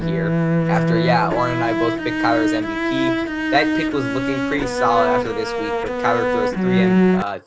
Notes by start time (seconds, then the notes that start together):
0.00 E3
1.34 E4
1.98 D#4
2.63 E4
3.26 D#4
3.92 C#4
4.62 B3
5.26 A#3
5.87 B3
6.55 F#3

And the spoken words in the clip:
here. After yeah, Oren and I both picked Kyler as MVP that pick was looking pretty solid after this week, but Kyler throws three M uh